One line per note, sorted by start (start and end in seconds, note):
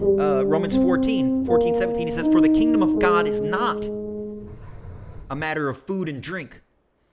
0.00 0.71 G3
0.71 1.45 C4
1.47 2.21 A#3
2.21 2.94 D#4
2.94 4.42 G#3